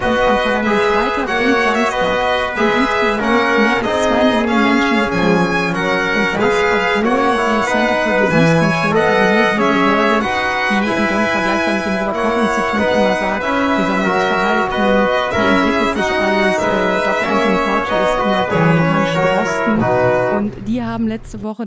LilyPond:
<<
  \new Staff \with { instrumentName = "violin" } { \time 4/4 \tempo 4 = 94 dis''4 e''4 fis''8. e''16 dis''4 | e''4 fis''4 dis''4 f''4 | gis''4 fis''4 f''4 fis''4~ | fis''4 gis''4 fis''4 e''4 |
fis''4 gis''2 fis''4~ | fis''4 e''2 dis''4 | e''4 fis''4 e''2 | dis''4 cis''2 b'4 | }
  \new Staff \with { instrumentName = "trumpet" } { \time 4/4 b'2 cis''4 b'4~ | b'4 ais'4 gis'2~ | gis'4 ais'4 b'4 cis''4 | b'4. cis''8 dis''4 cis''4 |
b'2. cis''4 | b'2 ais'4 b'4 | ais'8 gis'8 fis'4 b'4 cis''4~ | cis''8 b'4. ais'4 fis'4 | }
  \new Staff \with { instrumentName = "trombone" } { \time 4/4 fis'4 gis'4 fis'2 | gis'4 cis'4 dis'4 cis'4~ | cis'2 gis'4 fis'8 e'8 | dis'4 e'4 a'4 gis'4 |
fis'4 e'2. | dis'4 e'4 fis'2 | e'4 dis'2 cis'4 | dis'8 fis'8 gis'8 cis'8 fis'8 e'8 dis'4 | }
  \new Staff \with { instrumentName = "double bass" } { \time 4/4 b4 gis4 ais4 b4 | gis4 ais4 c'4 cis'4 | f4 fis4 gis4 ais4 | b4 e4 b4 cis'4 |
dis'4 e'2 ais4 | b4 cis'4 fis4 b4 | cis'4 dis'4 gis4 ais4 | b4 e4 fis4 b,4 | }
>>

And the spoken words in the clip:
und am vergangenen Freitag und Samstag sind insgesamt mehr als zwei Millionen Menschen geflogen. Und das, obwohl die Center for Disease Control, also hier die Behörde, die im Grunde vergleichbar mit dem Robert Koch Institut immer sagt, wie soll man sich verhalten, wie entwickelt sich alles. Äh, Dr. Anthony Fauci ist immer der amerikanische Drosten Und die haben letzte Woche